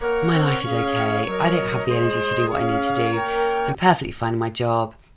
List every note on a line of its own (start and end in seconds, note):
0.00 0.30 A#3
0.00 0.64 A#4
0.00 1.88 C#5
0.00 0.63 F#5
0.32 0.61 C4
0.61 1.24 C#4
0.61 1.26 G#4
0.61 1.27 F5
1.26 1.86 F#3
1.26 1.87 A#4
1.26 2.50 D#5
1.86 2.49 G#3
1.86 3.12 G#4
1.86 2.49 C5
2.49 3.11 C#4
2.49 3.74 C#5
2.49 3.13 F5
3.11 3.73 A#3
3.11 3.74 A#4
3.11 3.75 G5